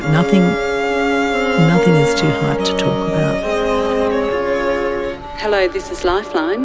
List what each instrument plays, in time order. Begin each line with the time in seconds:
0.00 bassoon C#3, cello C#4, horn G#4, violin F5
0.89 bassoon C#4
1.31 bassoon C4
1.72 bassoon A#3, horn A#4
2.15 bassoon G#3
2.57 bassoon F#3, violin D#5
3.41 bassoon G#3, cello C4, horn G#4
4.11 violin C#5
4.31 bassoon C#3, cello F4